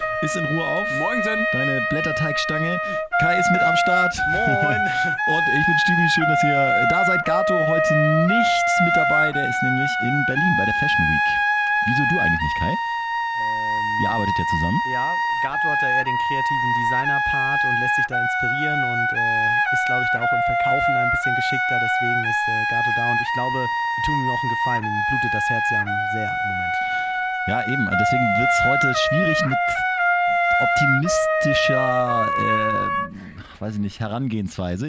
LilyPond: \new Staff \with { instrumentName = "trumpet" } { \time 4/4 \tempo 4 = 58 dis''2. f''4 | fis''4 gis''4 f''4 dis''4 | f''4 fis''4 gis''2 | ais''2. gis''8 ais''8~ |
ais''8 gis''4 fis''4 gis''8 fis''8 f''8~ | f''8 fis''4 gis''4 ais''4. | gis''4 fis''2 f''4 | dis''8 f''16 fis''16 f''4 dis''4 cis''4 | }